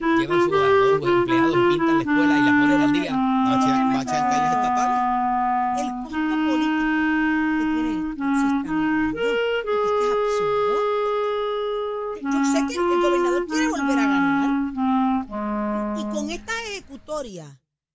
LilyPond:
\new Staff \with { instrumentName = "clarinet" } { \time 4/4 \tempo 4 = 118 e'8 f'8 g'4 f'8 e'8 f'8 e'8 | d'2 c'2 | b1 | dis'1 |
cis'4 dis'4 ais'4 gis'4~ | gis'1 | cis'4 f'4. dis'8 cis'4~ | cis'4 c'4 gis2 | }